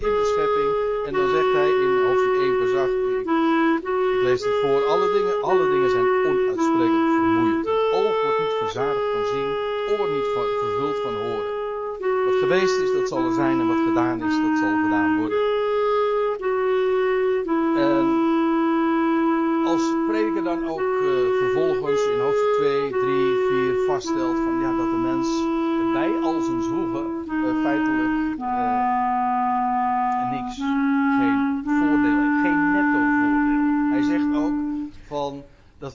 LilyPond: \new Staff \with { instrumentName = "clarinet" } { \time 4/4 \tempo 4 = 55 gis'4 fis'2 e'8 fis'8 | gis'4 fis'4 e'4 a'4 | gis'2. fis'4 | e'4 dis'4 gis'4 fis'4 |
e'2. fis'4 | gis'4 fis'4 e'2~ | e'4 dis'4 b2 | cis'4 d'2. | }